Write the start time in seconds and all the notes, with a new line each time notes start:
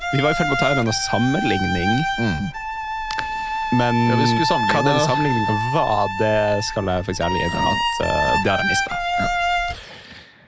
0.00 F5
0.86 G5
2.54 A5
7.21 A#5
8.02 A5
8.45 G5
8.88 F5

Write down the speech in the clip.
Vi var i ferd med å ta en sammenligning. Mm. Men Ja, vi skulle sammenligne- hva den sammenligninga var, det skal jeg faktisk ærlig innrømme at uh, det har jeg mista. Ja.